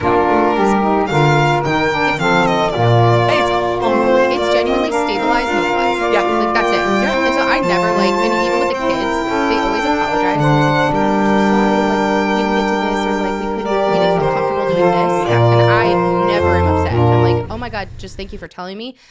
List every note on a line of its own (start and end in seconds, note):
0.00 0.28 A#3
0.00 0.81 D4
0.00 0.55 F4
0.00 1.06 A#4
0.29 0.55 A3
0.55 1.09 G3
0.55 1.10 G4
0.81 1.08 D#4
1.06 1.64 D3
1.06 1.62 F4
1.06 2.19 A#4
1.06 1.60 F5
1.62 2.18 D#3
1.62 1.90 D#4
1.62 2.19 G5
1.90 2.17 D4
2.17 2.73 F3
2.17 2.71 C4
2.17 2.73 A4
2.17 2.46 F5
2.46 2.70 D#5
2.70 3.29 A#2
2.70 3.80 A#3
2.70 4.89 F4
2.70 3.79 D5
3.29 3.82 A#3
3.81 4.34 A3
3.81 4.37 C4
3.81 4.35 C5
4.34 5.15 A#3
4.34 4.64 A#3
4.34 4.63 D5
4.65 4.90 C4
4.65 4.91 D#5
4.89 5.17 D4
4.89 5.98 A#4
4.89 6.53 F5
5.17 5.45 C4
5.17 5.44 D#4
5.44 5.73 D4
5.44 7.08 F4
5.73 5.97 C4
5.97 6.24 A#3
5.97 7.07 D5
6.27 6.54 A3
6.53 6.82 A#3
6.53 7.62 G5
6.82 7.09 G3
7.07 7.61 C4
7.07 7.62 E4
7.07 8.98 C5
7.61 7.89 F3
7.61 8.71 F4
7.61 8.71 A5
7.92 8.16 G3
8.16 8.44 A3
8.44 8.70 A#3
8.70 9.25 C4
8.70 9.80 E4
8.70 10.37 G5
8.98 9.26 A#4
9.27 9.81 C#4
9.27 10.08 A4
9.80 13.62 D4
9.80 10.35 D4
10.08 10.35 A#4
10.35 10.89 D3
10.35 10.93 F#5
10.41 10.92 C5
10.90 13.90 G3
10.90 14.74 A#4
10.90 13.65 G5
13.65 14.73 G4
13.65 14.19 D5
13.91 14.18 F3
14.19 14.70 D#3
14.19 15.25 C5
14.70 15.25 F3
14.70 16.61 F4
14.77 15.27 A4
15.25 15.81 A#2
15.25 16.36 A#4
15.25 15.80 D5
15.82 16.36 F3
15.82 16.91 C5
16.37 16.89 F2
16.37 16.89 A4
16.61 16.89 D#4
16.89 17.43 A#2
16.89 17.46 D4
16.89 17.44 F4
16.89 17.46 A#4